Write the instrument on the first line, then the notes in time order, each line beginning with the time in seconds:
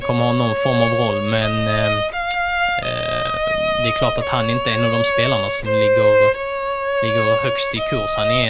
violin
0.00 C#5
1.41 D#5
2.12 F5
2.82 D#5
4.21 C#5
5.65 C5
6.34 C#5
7.76 D#5